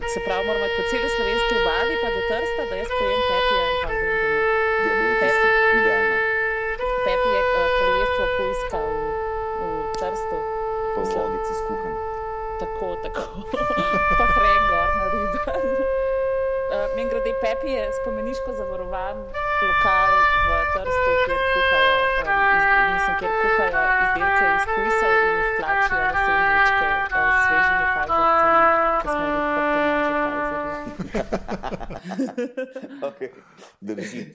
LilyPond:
\new Staff \with { instrumentName = "oboe" } { \time 4/4 \tempo 4 = 62 ais'2. b'4 | a'2. b'4~ | b'4 a'2.~ | a'2 d''2 |
c''1 | d''4. b'8 c''4 g'4 | a'8 fis'8 g'8 a'4 g'16 fis'16 g'4 | fis'4 e'4 d'2 | }